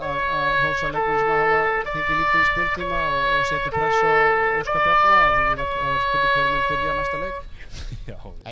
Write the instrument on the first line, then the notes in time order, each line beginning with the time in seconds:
oboe
0.00 C#5
0.94 A4
1.85 D5
2.79 C#5
3.72 A4
4.65 D5
5.56 C#5